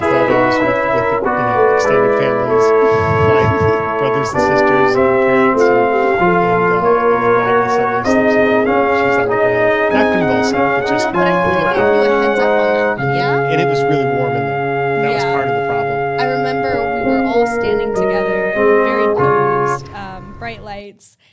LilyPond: <<
  \new Staff \with { instrumentName = "trumpet" } { \time 4/4 \tempo 4 = 97 e''2 d''2 | cis''2. d''4 | e''4 f''2 cis''4~ | cis''4 dis''4 f''4 dis''4 |
gis''8 fis''8 f''8 fis''8 gis''4 fis''4~ | fis''4 f''2.~ | f''1~ | f''4 dis''2 cis''4 | }
  \new Staff \with { instrumentName = "horn" } { \time 4/4 b'4. ais'8 b'2 | a'2. g'4~ | g'4 f'8 g'8 a'4 ais'4~ | ais'4 gis'2.~ |
gis'2 cis''2 | c''4 gis'2.~ | gis'1 | ais'2 gis'2 | }
  \new Staff \with { instrumentName = "trombone" } { \time 4/4 gis'8 fis'8 e'4 fis'4 e'4~ | e'2. d'4 | c'2 f'2 | fis'4 dis'4 cis'4 dis'4~ |
dis'4 cis'8 dis'8 f'4 dis'8 cis'8 | dis'4 cis'2.~ | cis'1~ | cis'2 c'4 f'4 | }
  \new Staff \with { instrumentName = "tuba" } { \time 4/4 e'8 dis'8 cis'4 b8 a8 gis4 | a2. b4 | c'4 a4 f4 ais4~ | ais4 c'4 cis'2 |
c'4 cis'4 f8 fis8 gis4~ | gis4 cis2.~ | cis2. cis'8 c'8 | ais8 gis8 fis4 gis4 cis4 | }
>>